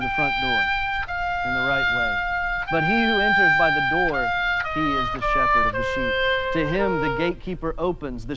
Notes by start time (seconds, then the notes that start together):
0.00 G5
1.07 F5
2.66 G5
4.12 F5
4.64 D#5
5.21 D5
5.73 C5
6.78 A#4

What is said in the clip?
the front door in the right way. But he who enters by the door, he is the shepherd of the sheep. To him the gatekeeper opens. The